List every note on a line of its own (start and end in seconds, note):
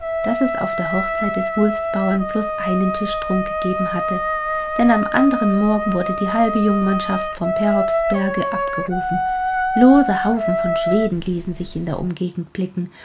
0.00 2.18 E5
2.18 7.37 D#5
7.40 8.13 E5
8.13 8.88 C#5
8.88 10.36 F#5
10.36 11.10 E5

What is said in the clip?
dass es auf der Hochzeit des Wulfsbauern bloß einen Tischtrunk gegeben hatte, denn am anderen Morgen wurde die halbe Jungmannschaft vom Perhopsberge abgerufen. Lose Haufen von Schweden ließen sich in der Umgegend blicken